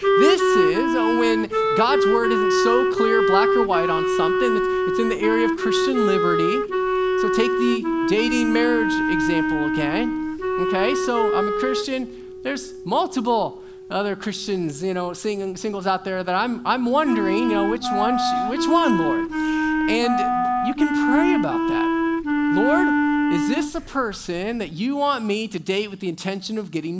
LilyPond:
\new Staff \with { instrumentName = "clarinet" } { \time 4/4 \tempo 4 = 81 g'8 fis'8 e'4 a'8 g'8 fis'4 | g'4 fis'2 e'8 fis'8 | gis'4 fis'4. e'8 dis'4~ | dis'2 fis'4 gis'4 |
fis'1~ | fis'2. e'4 | b4 e'4 dis'4 b4 | d'4 e'4 d'2 | }